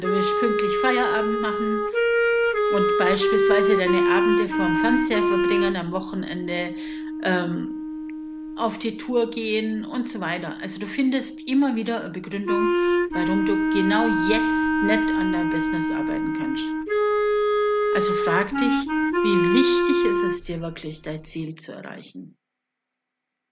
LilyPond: \new Staff \with { instrumentName = "clarinet" } { \time 4/4 \tempo 4 = 94 gis'2. ais'4 | gis'4 g'4 f'4 dis'4 | f'4 dis'2.~ | dis'1~ |
dis'2.~ dis'8 f'8~ | f'8 dis'2.~ dis'8~ | dis'2~ dis'8 gis'4.~ | gis'4 cis'8 dis'8 f'2 | }